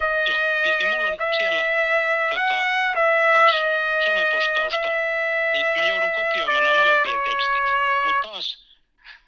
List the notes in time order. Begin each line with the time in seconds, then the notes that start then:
0.00 D#5
1.19 E5
2.35 F#5
2.95 E5
3.52 D#5
4.71 E5
6.46 D5
7.05 C#5